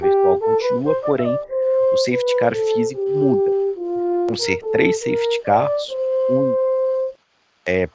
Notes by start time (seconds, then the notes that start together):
0.01 G4
0.40 A4
0.60 B4
0.85 C5
1.03 D5
1.17 E5
1.25 D5
1.49 C5
2.10 B4
2.51 A4
2.93 G4
3.76 F4
4.39 A#4
4.62 A4
5.01 A#4
5.45 D5
5.88 C5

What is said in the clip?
virtual continua, porém o safety car físico muda. Vão ser três safety cars, um é,